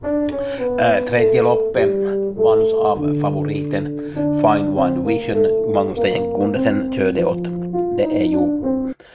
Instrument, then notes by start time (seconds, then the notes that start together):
tuba
0.03 D4
0.31 C#4
0.58 B3
1.16 A3
1.76 G3
2.37 A3
2.96 D3
4.16 D4
4.76 C4
5.05 A#3
5.32 A3
5.96 A#3
6.55 C4
7.16 F3
7.73 F4
8.02 D#4
8.31 D4
8.63 C4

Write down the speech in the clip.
Äh, tredje loppet vanns av favoriten Fine Wine Vision, Magnus Dejen Gundesen körde åt, det är ju